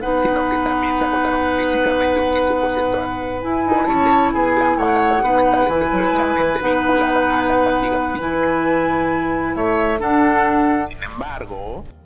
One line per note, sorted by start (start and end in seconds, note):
0.00 3.43 B3
0.00 3.42 D#4
0.00 3.87 B4
0.00 3.41 F#5
3.42 5.23 E4
3.42 3.65 E4
3.42 3.84 G#5
3.65 3.87 D#4
3.84 4.32 C#4
3.84 4.33 C#5
3.84 4.30 A5
4.32 4.76 B3
4.32 4.77 G#4
4.32 4.78 G#5
4.76 5.21 A3
4.76 5.23 C#5
4.76 5.68 F#5
5.21 5.67 B3
5.21 5.68 D#4
5.21 9.55 B4
5.67 5.90 E3
5.67 6.59 E4
5.67 6.59 G#5
5.91 6.12 F#3
6.12 6.34 G#3
6.35 6.58 E3
6.59 8.20 B3
6.59 8.18 D#4
6.59 8.18 F#5
8.18 9.54 E3
8.18 9.98 E4
8.18 9.54 G#5
9.54 9.99 A3
9.54 9.99 C#5
9.54 10.00 E5
9.98 10.89 D4
9.98 10.90 D4
9.98 10.90 A4
9.98 10.91 F#5